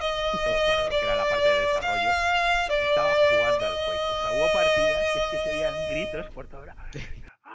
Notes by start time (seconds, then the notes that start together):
0.00 D#5
0.90 D5
1.82 F5
2.69 D5
3.59 D#5